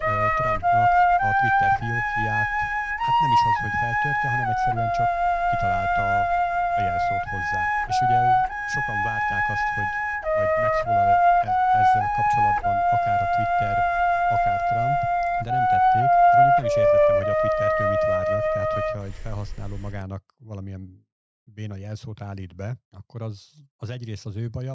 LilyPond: \new Staff \with { instrumentName = "flute" } { \time 4/4 \tempo 4 = 101 dis''4 f''4 g''4 gis''4~ | gis''4 ais''4 gis''4. fis''8 | f''1~ | f''16 gis''4 fis''4 gis''4.~ gis''16~ |
gis''4~ gis''16 dis''4 f''4 fis''8.~ | fis''16 gis''4 f''2~ f''8.~ | f''2 fis''4 f''4 | d''4 dis''2. | }